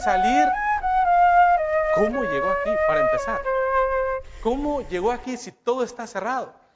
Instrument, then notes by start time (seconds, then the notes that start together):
flute
0.00 F#5
0.52 G#5
0.81 F#5
1.05 F5
1.57 D#5
2.12 C#5
2.65 D#5
3.16 C#5
3.43 C5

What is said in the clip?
salir. ¿Cómo llegó aquí? Para empezar, ¿cómo llegó aquí si todo está cerrado?